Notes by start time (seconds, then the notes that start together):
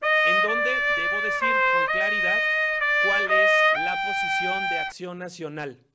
0.01 D#5
0.47 D5
1.41 C5
1.87 D#5
2.80 D5
3.28 D#5
3.74 G5